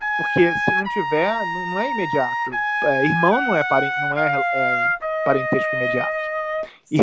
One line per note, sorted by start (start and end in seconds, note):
0.00 0.83 G#5
0.84 2.51 A#5
2.51 3.31 G#5
3.31 4.14 F#5
4.16 4.99 F5
5.01 6.67 D#5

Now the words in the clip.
Porque se não tiver, não é imediato. É, irmão não é, não é, é parentesco imediato. Certo.